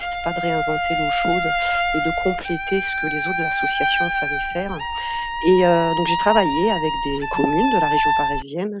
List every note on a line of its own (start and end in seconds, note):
0.00 2.40 F5
2.43 4.79 G5
4.79 7.19 A#5
7.21 8.41 A5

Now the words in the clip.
c'était pas de réinventer l'eau chaude et de compléter ce que les autres associations savaient faire. Et euh, donc j'ai travaillé avec des communes de la région parisienne